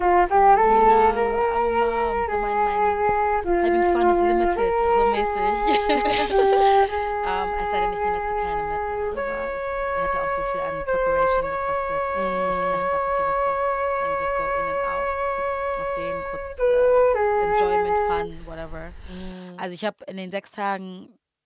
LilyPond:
\new Staff \with { instrumentName = "flute" } { \time 4/4 \tempo 4 = 105 f'8 g'8 a'4 ais'2 | gis'2 f'2 | ais'4 gis'2 g'4 | gis'1 |
cis''2. c''4 | cis''1~ | cis''1~ | cis''4 b'4 gis'2 | }